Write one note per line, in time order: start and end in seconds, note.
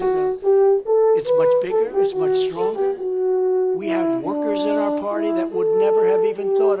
0.00 0.42 F#4
0.42 0.84 G4
0.85 1.25 A4
1.25 1.67 B4
1.69 1.91 A4
1.92 2.12 G4
2.12 2.54 F#4
2.56 2.75 A4
2.75 2.96 G4
2.98 3.81 F#4
3.81 4.22 E4
4.22 5.06 D4
5.10 5.51 E4
5.51 6.35 A4
6.36 6.78 G4